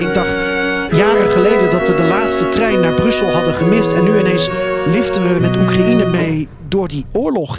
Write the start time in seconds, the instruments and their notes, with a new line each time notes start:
0.00 tuba F#3, cello C#4, clarinet A#4, violin F#5
0.89 tuba G#3, cello B3, clarinet G#4, violin E5
1.76 tuba A#3, cello C#4, clarinet F#4
2.68 tuba B3, cello B3, violin D#5
3.57 tuba E3, clarinet G#4, violin C#5
4.46 tuba F#3, cello A#3, clarinet F#4
5.37 tuba B2, cello F#3, violin D#5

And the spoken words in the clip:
Ik dacht jaren geleden dat we de laatste trein naar Brussel hadden gemist. En nu ineens liften we met Oekraïne mee door die oorlog.